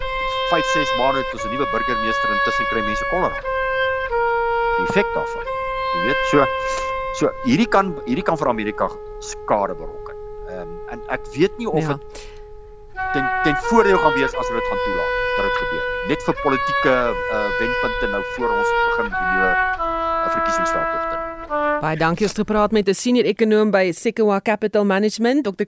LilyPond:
\new Staff \with { instrumentName = "oboe" } { \time 4/4 \tempo 4 = 88 c''2 cis''2~ | cis''4 c''4 ais'2 | c''2. gis'4~ | gis'1~ |
gis'2. fis'4 | ais'4 b'2. | cis''4 b'2 ais'4 | fis'4 e'2~ e'8 d'8 | }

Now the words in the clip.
5 6 maande tot 'n nuwe burgemeester intussen kry mense kolera. Die effek daarvan. Jy weet, so so hierdie kan hierdie kan vir Amerika skade berokken. Ehm um, en ek weet nie of dit ja ten ten voordeel gaan wees as hulle dit gaan toelaat nie dat dit gebeur nie. Net vir politieke uh, wenpunte nou voor ons begin met die nuwe uh, verkiesingsveldtogte nie. Baie dankie om te praat met 'n senior ekonom by Sequoia Capital Management, Dr.